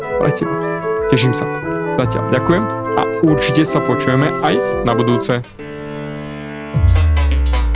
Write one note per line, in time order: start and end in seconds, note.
0.00 0.23 G#3
0.00 0.41 B3
0.00 0.21 B4
0.00 0.20 E5
0.21 0.40 F#3
0.21 0.39 A4
0.21 0.40 D5
0.39 0.81 E3
0.39 1.21 E4
0.39 0.79 G#4
0.39 0.60 C#5
0.61 0.80 D5
0.80 1.21 A3
0.80 1.62 A4
0.80 1.01 C#5
1.02 2.03 B4
1.21 1.61 D3
1.21 1.61 F#4
1.61 2.02 E3
1.61 1.84 E4
1.61 2.03 G#4
1.84 2.03 D4
2.02 2.83 A2
2.02 3.24 C4
2.02 3.24 E4
2.02 2.84 A4
2.84 3.24 A3
2.84 3.24 C5
3.24 3.44 G3
3.24 3.65 B3
3.24 4.67 G4
3.24 3.66 D5
3.47 3.67 F3
3.66 3.85 E3
3.66 4.47 C4
3.66 4.45 E5
3.85 4.05 D3
4.06 4.25 C3
4.25 4.46 F3
4.45 4.88 G3
4.45 4.86 B3
4.45 4.86 D5
4.67 4.87 F4
4.86 5.08 A3
4.86 5.06 C4
4.86 5.31 E4
4.86 5.26 C5
5.06 5.29 G3
5.06 5.26 E4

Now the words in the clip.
pre teba. Teším sa. Zatiaľ ďakujem a určite sa počujeme aj na budúce.